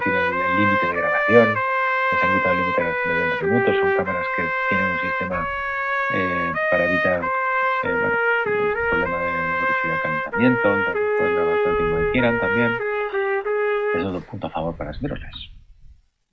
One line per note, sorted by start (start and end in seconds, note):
0.00 0.31 B4
0.31 0.93 C5
0.94 1.55 D5
1.55 2.79 C5
2.79 3.42 B4
3.42 4.05 G4
4.05 5.30 C5
5.31 6.53 C#5
6.53 7.16 D#5
7.21 7.84 C5
7.84 8.45 A#4
8.45 8.74 G#4
8.74 9.05 A#4
9.05 10.30 C5
10.32 10.94 A#4
10.94 12.17 G#4
12.17 12.79 A#4
12.79 13.11 G#4
13.12 13.43 G4
13.45 14.07 G#4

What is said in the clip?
tienen el límite de grabación. Les han quitado el límite de grabación de 30 minutos. Son cámaras que tienen un sistema eh, para evitar, eh, bueno, este problema de, lo que sería el calentamiento, entonces pueden grabar todo el tiempo que quieran también. Es otro punto a favor para las mirrorless.